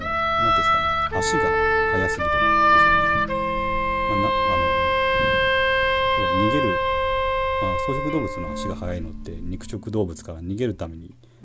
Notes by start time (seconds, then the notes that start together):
0.00 E5
1.11 A4
2.18 D5
3.28 C5